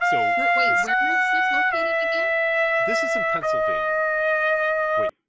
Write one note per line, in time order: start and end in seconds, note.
0.00 0.85 F5
0.87 1.71 F#5
1.72 3.41 E5
3.41 5.09 D#5